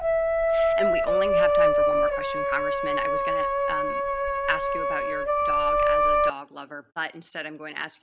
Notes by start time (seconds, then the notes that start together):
0.00 E5
1.06 D5
2.11 C#5
5.26 D5